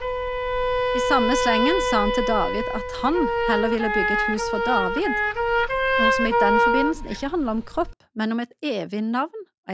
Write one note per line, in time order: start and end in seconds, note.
0.00 3.13 B4
3.13 3.76 A#4
3.78 4.37 G#4
4.37 5.00 A#4
5.03 5.34 G#4
5.35 5.66 A#4
5.68 6.30 C5
6.30 6.93 A#4